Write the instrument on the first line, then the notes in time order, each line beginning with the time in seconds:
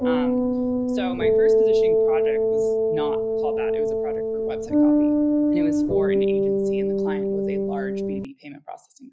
tuba
0.00 B3
1.20 A3
4.70 D4
5.89 G3